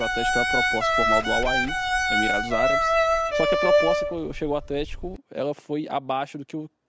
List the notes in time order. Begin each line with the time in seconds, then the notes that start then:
0.00 F#5
0.80 E5
1.23 F#5
1.45 G5
1.68 F#5
2.50 E5
3.31 D5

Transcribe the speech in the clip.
O Atlético tem uma proposta formal do Al-Ain, no Emirados Árabes. Só que a proposta que chegou ao Atlético, ela foi abaixo do que o